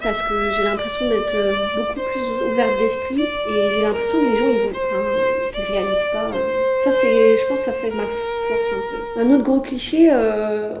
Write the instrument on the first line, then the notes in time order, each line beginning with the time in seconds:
violin
0.00 E5
0.77 D5
1.96 C5
3.17 D5
3.91 A#4
4.73 C5
5.53 D5
6.31 C5
7.89 A#4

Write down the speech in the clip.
parce que j'ai l'impression d'être beaucoup plus ouverte d'esprit et j'ai l'impression que les gens ils vont, enfin, ils se réalisent pas. Ça c'est, je pense, ça fait ma force un peu. Un autre gros cliché, euh,